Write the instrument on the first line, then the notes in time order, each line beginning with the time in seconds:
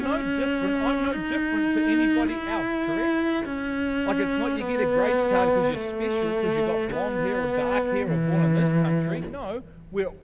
cello
0.00 C#4
1.12 D#4
2.28 E4
3.45 C#4
4.59 B3
5.74 A3
6.91 B3
8.06 E3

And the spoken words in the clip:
no different. I'm no different to anybody else, correct? Like it's not you get a grace card because you're special, because you got blonde hair or dark hair or born in this country. No, we're